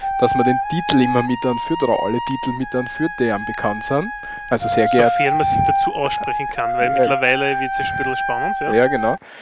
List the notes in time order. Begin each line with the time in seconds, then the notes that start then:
0.00 G5
0.61 G#5
1.27 A#5
2.60 G#5
4.59 F5
5.24 G5
5.88 G#5
6.55 F5
7.20 G5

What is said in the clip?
dass man den Titel immer mit anführt oder alle Titel mit anführt, die einem bekannt sind. Also sehr geehrte Sofern man sich dazu aussprechen kann, weil Ja. mittlerweile wird es ein bisschen spannend, ja. Ja, genau.